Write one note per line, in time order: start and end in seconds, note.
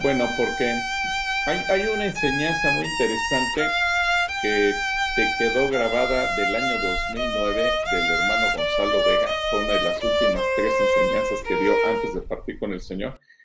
0.00 2.14 G5
2.15 2.83 G#5
2.83 3.55 A#5
3.57 4.28 F5
4.28 5.71 G5
5.72 7.15 F5
7.16 7.85 D#5
7.85 8.56 F5
8.57 9.26 D5
9.26 9.97 D#5
10.01 10.35 D5
10.35 11.42 C5
11.44 12.16 A#4